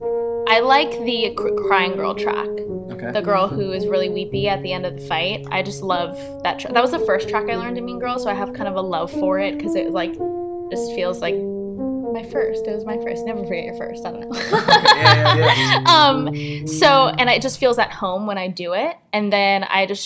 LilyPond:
\new Staff \with { instrumentName = "tuba" } { \time 4/4 \tempo 4 = 112 ais2~ ais8 gis8 g4 | gis4 fis4 f8 cis8 gis4 | cis2. cis'4~ | cis'8 b8 a8 gis8 fis4 b4 |
cis'4 d'4 e'4 f'4 | ais4 g4 c'8 ais8 a4 | ais1 | ais,4 c4 d4 dis4 | }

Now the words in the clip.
I like the cr- crying girl track. Okay. The girl who is really weepy at the end of the fight. I just love that track. That was the first track I learned in Mean Girls, so I have kind of a love for it because it like just feels like my first. It was my first. Never forget your first. I don't know. yeah, yeah, yeah. um so and it just feels at home when i do it and then i just